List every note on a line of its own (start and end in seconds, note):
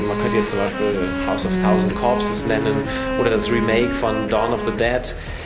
0.00 0.47 G#3
0.47 0.71 A#3
0.72 0.94 C4
0.94 1.41 C#4
1.42 1.89 F#3
1.91 2.38 G#3
2.38 2.85 C#3
2.85 3.33 C4
3.34 3.80 G#3
3.80 4.03 C#4
4.04 4.28 C4
4.31 4.54 A#3
4.54 4.77 G#3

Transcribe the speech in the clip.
man könnte jetzt zum Beispiel House of Thousand Corpses nennen oder das Remake von Dawn of the Dead,